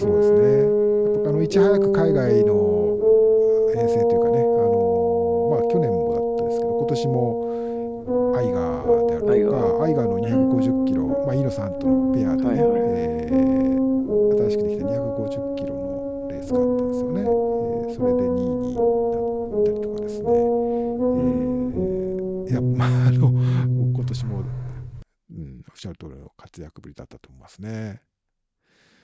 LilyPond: \new Staff \with { instrumentName = "tuba" } { \time 4/4 \tempo 4 = 80 gis2 g4 gis4 | a4 ais2.~ | ais2~ ais8. b4 ais16~ | ais16 gis8 ais4 c'4 cis'4 c'16~ |
c'8. ais4 c'4 gis4 cis'16~ | cis'2 b4 ais4 | b4 ais4 gis4 ais4 | b4 fis4 b,2 | }